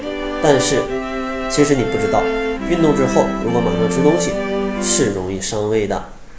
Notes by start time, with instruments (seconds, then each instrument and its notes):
0.00 cello B3, viola D4, violin G4 D5
0.87 cello C4, viola C4, violin E5
1.70 cello A3, violin A4 F5
2.57 cello G3, violin E4 E5
3.45 cello F3, violin A4 D5
4.29 cello G3, viola B3, violin G4
4.75 violin F4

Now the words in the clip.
但是其实你不知道，运动之后如果马上吃东西是容易伤胃的。